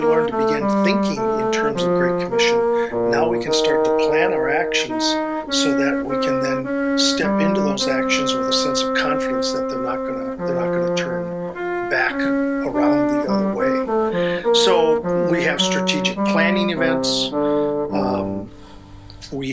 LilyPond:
\new Staff \with { instrumentName = "bassoon" } { \time 4/4 \tempo 4 = 104 ais8 a8 g4 a4 f4 | ais4 ais,4 dis2~ | dis8 dis'4 cis'4 c'4 cis'8~ | cis'8 g4 c'2~ c'8~ |
c'2 f2 | f'4 cis'4 d'4 g8 c'8 | a8 f8 ais4 f4 fis4 | g4 c4 d4 g,4 | }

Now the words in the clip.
learn to begin thinking in terms of Great Commission, now we can start to plan our actions so that we can then step into those actions with a sense of confidence that they're not gonna they're not gonna turn back around the other way. So we have strategic planning events. Um, we